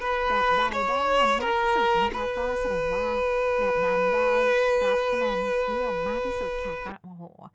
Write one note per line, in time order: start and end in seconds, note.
0.00 0.71 B4
0.72 1.40 C#5
1.40 2.10 A#4
2.13 6.89 B4